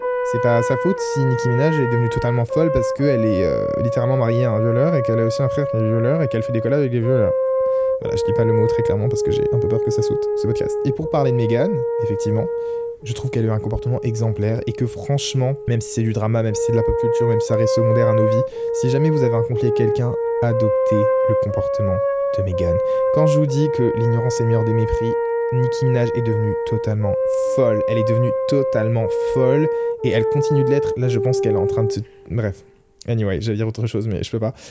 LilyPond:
\new Staff \with { instrumentName = "horn" } { \time 4/4 \tempo 4 = 60 b'4 ais'4. c''8 cis''4~ | cis''2. c''4 | ais'4 gis'2 ais'4~ | ais'4 gis'2.~ |
gis'8 ais'4 c''4 ais'4 gis'8 | ais'8 c''4 cis''4 c''4 ais'8~ | ais'2. c''4~ | c''4 ais'4 a'4 g'4 | }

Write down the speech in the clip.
c'est pas sa faute si Nicki Minaj est devenue totalement folle parce qu'elle est euh, littéralement mariée à un violeur et qu'elle a aussi un frère qui est violeur et qu'elle fait des collabs avec des violeurs. Voilà, je dis pas le mot très clairement parce que j'ai un peu peur que ça saute, ce podcast. Et pour parler de Megan, effectivement, je trouve qu'elle a eu un comportement exemplaire et que franchement, même si c'est du drama, même si c'est de la pop culture, même si ça reste secondaire à nos vies, si jamais vous avez un conflit avec quelqu'un, adoptez le comportement de Megan. Quand je vous dis que l'ignorance est le meilleur des mépris, Nicki Minaj est devenue totalement folle. Elle est devenue totalement folle et elle continue de l'être. Là, je pense qu'elle est en train de se. Bref. Anyway, j'allais dire autre chose, mais je peux pas.